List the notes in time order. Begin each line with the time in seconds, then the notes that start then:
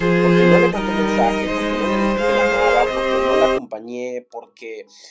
0.00 F3 F4 G#4 C5
0.72 G3 D#4 A#4 D#5
1.46 G#3 C5
1.80 G3
2.17 G#3 G#4 F5
2.52 A#3
2.86 C4 G4 D#5